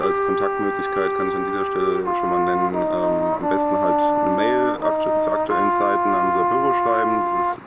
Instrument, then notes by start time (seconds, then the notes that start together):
trombone
0.00 G4
2.04 F4
2.72 D#4
3.40 D4
4.81 D#4
5.49 F4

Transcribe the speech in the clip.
als Kontaktmöglichkeit kann ich an dieser Stelle schon mal nennen, ähm, am besten halt eine Mail aktu zu aktuellen Zeiten an unser Büro schreiben. Das ist